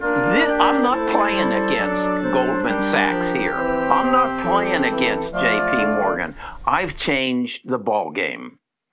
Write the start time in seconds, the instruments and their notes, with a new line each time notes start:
0.00 bassoon A#3, clarinet D4, oboe F4, flute D5
0.48 oboe G4
0.89 bassoon A3, clarinet E4, oboe A4, flute C5
1.31 bassoon G3
1.76 bassoon F#3, clarinet D4, flute D5
2.22 flute C5
2.64 bassoon G3, oboe G4, flute A#4
3.09 bassoon F3
3.53 bassoon E3, clarinet C4, flute C5
3.98 bassoon C3
4.43 bassoon F3, flute A4
4.88 bassoon E3
5.29 bassoon F3, clarinet A3, oboe F4, flute D5
5.74 bassoon D3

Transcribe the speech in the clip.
this, I'm not playing against Goldman Sachs here. I'm not playing against JP Morgan. I've changed the ball game.